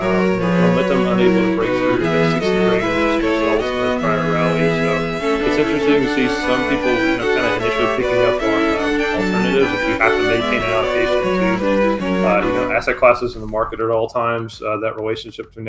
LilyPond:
<<
  \new Staff \with { instrumentName = "violin" } { \time 4/4 \tempo 4 = 150 cis''1 | b'4 e''4 dis''4 e''4 | cis''4 dis''4 e''2~ | e''2. fis''4~ |
fis''4 g''4 fis''4 e''4 | d''4 e''4 fis''8 g''8 a''4 | g''4 fis''4 e''4 d''4 | cis''4 b'4 cis''4 b'4 | }
  \new Staff \with { instrumentName = "violin" } { \time 4/4 ais'4 b'2 ais'4 | fis'4 gis'4 a'4 b'4 | a'8 gis'8 fis'4 gis'2~ | gis'4 a'2. |
b'2 a'8 b'8 cis''4 | b'4 a'2. | b'4 a'8 d''4 cis''4 b'8~ | b'8 ais'8 b'4 ais'4 fis'4 | }
  \new Staff \with { instrumentName = "viola" } { \time 4/4 fis'4 gis'4 fis'4 e'4 | dis'4 b4 fis'4 e'4~ | e'4 b2.~ | b4 cis'8 d'8 e'8 cis'8 d'4~ |
d'4. e'8 fis'8 gis'8 a'8 g'8 | fis'4 e'4 d'4. cis'8 | d'8 e'8 fis'4 b8 fis'4.~ | fis'8. e'16 d'8 e'8 cis'8 d'16 e'16 d'4 | }
  \new Staff \with { instrumentName = "cello" } { \time 4/4 fis4 f4 fis2 | b,4 e4 fis4 gis4 | a4 b4 e2~ | e4 a8 b8 cis'8 a8 d'8 cis'8 |
b8 a8 b8 cis'8 d'4 a4 | b4 cis'4 d'4 fis4 | b8 cis'8 d'4 gis8 ais8 b4 | fis4 g4 fis4 b,4 | }
>>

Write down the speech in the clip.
Um, you know, with momentum unable to break through that 60 range, just kind of stalled some of those prior rallies. So it's interesting to see some people, you know, kind of initially picking up on um, alternatives. If you have to maintain an allocation to, uh, you know, asset classes in the market at all times, uh, that relationship between